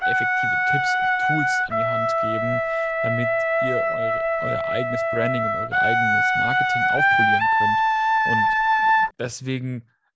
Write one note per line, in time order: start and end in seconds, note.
0.00 1.69 F#5
1.70 5.71 E5
5.71 6.98 F#5
6.98 7.39 G5
7.39 9.08 A5